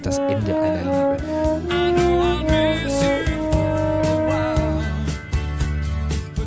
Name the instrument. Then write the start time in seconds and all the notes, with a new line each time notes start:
horn
0.00 C#4
0.42 D#4
0.78 C#4
1.20 D#4
1.61 F4
2.38 D#4
2.81 C#4
3.24 D#4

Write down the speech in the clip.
das Ende einer Liebe.